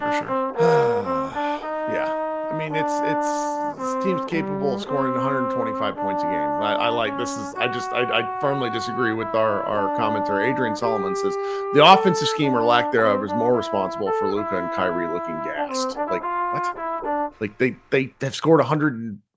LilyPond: \new Staff \with { instrumentName = "trombone" } { \time 4/4 \tempo 4 = 111 d'8 c'8 ais4 c'8 d'8 dis'4~ | dis'4 d'2 c'4 | g4 c'2 d'4~ | d'4 cis'4 fis'2~ |
fis'4 e'4 d'2 | g'2 a'4 d'4 | c'8 d'8 e'4 a'8 e'4.~ | e'8. d'16 c'8 d'16 e'16 f'4 e'8 d'8 | }